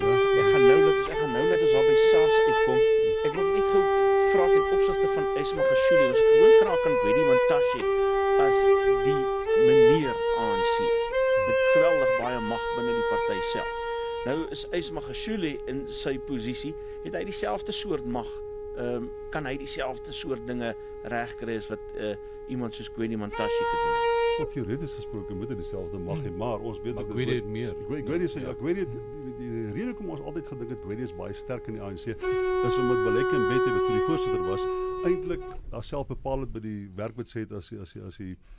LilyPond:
\new Staff \with { instrumentName = "violin" } { \time 4/4 \tempo 4 = 54 g'4 a'2 g'4~ | g'4 c''8 a'8 b'4 g'4~ | g'8 a'8 ais'4 c''4 ais'4~ | ais'4 gis'2.~ |
gis'1~ | gis'4 ais'4 gis'2~ | gis'1~ | gis'4 fis'2. | }